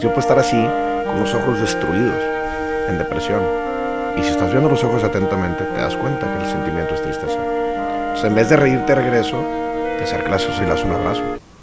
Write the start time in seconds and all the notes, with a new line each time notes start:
0.00 A#3 D4 A#4 F5
0.53 G#3
1.03 G3 D#4 G5
1.57 F3
2.08 D#3
3.08 A#3 D4 F5
3.64 C4
4.12 D4
4.64 A#3
5.18 D#3 D#4 G5
5.68 F3
6.21 G3
6.70 D#3
7.24 A#3 D4 F5
7.75 G#3
8.28 F#3 D#4 F#5
8.80 G#3
9.30 A#3 F5
9.83 B4
10.34 A#2 D4 A#4
10.85 G#4